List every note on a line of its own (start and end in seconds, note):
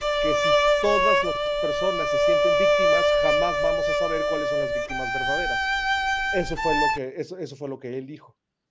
0.01 0.83 D5
0.83 1.23 C#5
1.23 4.88 D5
4.88 6.55 G5
6.56 6.97 A5